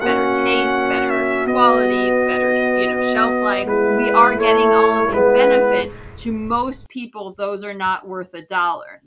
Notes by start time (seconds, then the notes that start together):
0.00 A#3 C#4 F#4 F#5
1.09 E5
1.45 B3 D#5
3.64 G#3 E4 B4
4.36 A3 C#5
5.12 G#3 B3 B4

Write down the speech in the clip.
better taste, better quality, better, you know, shelf life. We are getting all of these benefits. To most people, those are not worth a dollar.